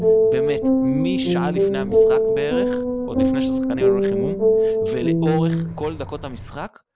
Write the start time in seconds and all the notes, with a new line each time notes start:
0.00 A3
0.62 C4
1.24 F3
1.55 G3
1.91 A3
2.49 B3
3.14 C4
3.79 G3
4.39 A3
5.01 E3